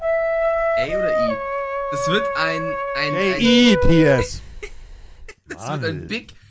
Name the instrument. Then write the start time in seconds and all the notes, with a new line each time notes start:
flute
0.00 E5
0.87 D#5
1.28 C#5
3.42 B4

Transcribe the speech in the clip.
A oder I? Das wird ein, ein, ein J-E-T-S. Das wird ein Big,